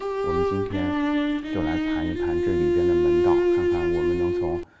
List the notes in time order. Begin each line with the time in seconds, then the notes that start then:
0.00 G4
0.71 D4
1.43 D#4
2.15 F4